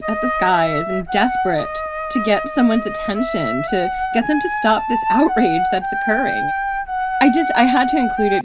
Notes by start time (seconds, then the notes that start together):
0.01 D#5
0.50 E5
1.06 F#5
1.56 D#5
3.14 E5
3.67 F#5
4.20 G#5
4.75 A5
5.27 F#5
5.80 G5
6.85 F#5
8.16 G5